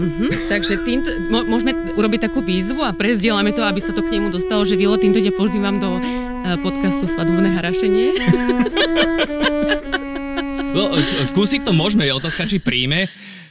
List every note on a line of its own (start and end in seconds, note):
0.00 3.24 E4
3.24 3.78 D4
3.81 4.34 E4
4.34 5.43 F#4
5.43 6.53 B3
6.53 7.06 C#4
7.06 7.60 E4
7.65 8.16 F#4
8.16 8.70 B3
8.71 9.26 E4
9.27 9.81 D4
9.83 12.01 C#4